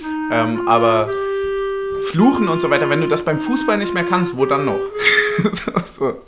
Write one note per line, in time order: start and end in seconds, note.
0.00 0.52 D#4
0.52 1.04 F4
1.04 2.13 G4
2.16 3.25 F4
3.25 3.79 D#4
3.79 4.34 F4
4.36 4.90 G4
4.90 5.42 G#4